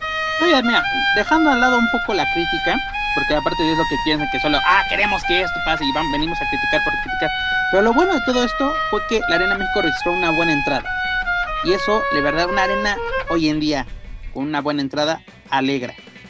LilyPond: \new Staff \with { instrumentName = "oboe" } { \time 4/4 \tempo 4 = 144 dis''4. f''8 g''4 f''4~ | f''4 g''2 gis''4 | ais''2 g''2 | gis''8 g''8 f''4 ais''4 gis''4~ |
gis''4 fis''2 f''4 | dis''2 f''4 fis''4 | gis''2 fis''4 f''8 dis''8 | cis''2 c''4 ais'8 c''16 cis''16 | }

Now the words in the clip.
No, ya, mira, dejando al lado un poco la crítica, porque aparte de eso que piensan que solo, ah, queremos que esto pase y van, venimos a criticar por criticar. Pero lo bueno de todo esto fue que la Arena México registró una buena entrada. Y eso, de verdad, una arena hoy en día con una buena entrada alegra.